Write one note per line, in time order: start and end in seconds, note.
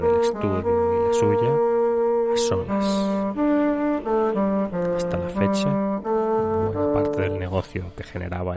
0.00 0.32 A#3
0.32 0.62 G#3
0.62 2.64 A#3
2.67 3.34 G3
3.34 4.02 D4
4.04 4.33 A3
4.33 4.67 G3
4.72 5.33 F3
5.33 6.01 G3
6.03 6.70 A3
6.73 7.40 D3